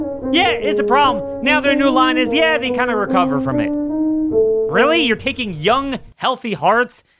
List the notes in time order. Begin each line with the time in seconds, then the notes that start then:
0.00 C#4
0.22 C4
0.43 A#3
0.60 G#3
1.04 C#4
1.44 C4
1.65 D4
1.84 D#4
2.25 A#3
2.64 B3
3.07 C4
3.51 D4
3.89 D#4
4.31 A3
4.72 A#3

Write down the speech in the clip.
Yeah, it's a problem. Now their new line is yeah, they kind of recover from it. Really? You're taking young, healthy hearts